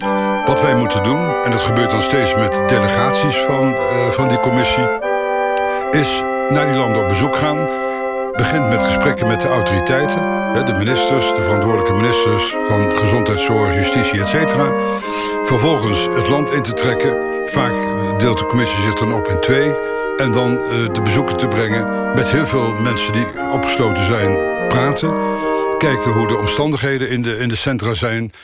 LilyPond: <<
  \new Staff \with { instrumentName = "trumpet" } { \time 4/4 \tempo 4 = 72 g''4 fis''4 e''4 d''4 | e''4 f''4 g''4 e''4~ | e''2 f''4 gis''4 | g''4 f''4 cis''4 dis''4 |
f''4 dis''8 cis''8 c''4 cis''4 | dis''2 c''4 ais'4~ | ais'4 gis'4 ais'4 c''4 | f''4 dis''4 cis''4 c''4 | }
  \new Staff \with { instrumentName = "horn" } { \time 4/4 b'8 c''8 d''4. c''4 b'8 | c''2 d''4 c''4~ | c''1 | cis''4 c''4 ais'4 gis'4~ |
gis'4 ais'4 gis'2 | g'4 ais'4. gis'4. | g'4 f'4 dis'2 | f'4 g'8 gis'8 ais'8 g'8 gis'4 | }
  \new Staff \with { instrumentName = "saxophone" } { \time 4/4 d'4. g'2~ g'8~ | g'4 a'4 g'2~ | g'2 c'4 f'4~ | f'8 e'8 f'2 dis'4 |
cis'8 c'8 ais4 dis'4 f'4 | ais4 dis'2.~ | dis'4 c'4 ais4 gis4 | cis'8 c'8 ais4 dis'2 | }
  \new Staff \with { instrumentName = "bassoon" } { \time 4/4 g8 a8 b4 c'4 g4 | c'8 b8 a4 b4 c'4~ | c'2 gis8 g8 f4 | g4 a4 ais4 c'4 |
cis'4 g4 gis4 f4 | dis4 g4 gis4 dis4~ | dis4 f4 g4 gis4 | cis4 dis8 f8 g8 dis8 gis4 | }
>>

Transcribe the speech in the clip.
Wat wij moeten doen, en dat gebeurt dan steeds met delegaties van, van die commissie, is naar die landen op bezoek gaan. Begint met gesprekken met de autoriteiten, de ministers, de verantwoordelijke ministers van gezondheidszorg, justitie, et cetera. Vervolgens het land in te trekken. Vaak deelt de commissie zich dan op in twee. En dan uh, de bezoeken te brengen met heel veel mensen die opgesloten zijn, praten kijken hoe de omstandigheden in de, in de centra zijn.